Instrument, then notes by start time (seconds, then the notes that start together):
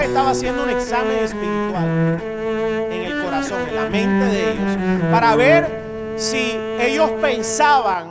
cello
0.00 B2
0.46 B3
0.87 A3
1.31 G#3
1.75 E3
2.19 A3
3.06 D4
3.27 C#4
3.50 B3
3.69 A3
3.92 G3
4.34 A3
4.57 G3
4.78 F#3
4.99 E3
5.21 D3
5.66 A3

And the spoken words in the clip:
estaba haciendo un examen espiritual en el corazón, en la mente de ellos, para ver si ellos pensaban,